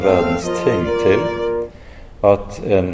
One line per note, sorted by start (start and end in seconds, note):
0.00 0.41 A3
0.00 0.44 C4
0.00 0.42 C5
0.00 0.42 F5
0.41 0.83 F3
0.41 1.69 F4
0.41 0.62 A#4
0.41 0.83 D#5
0.62 0.83 A4
0.83 1.68 A#3
0.83 1.70 A#4
0.83 1.67 D5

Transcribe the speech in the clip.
verdens ting til, at en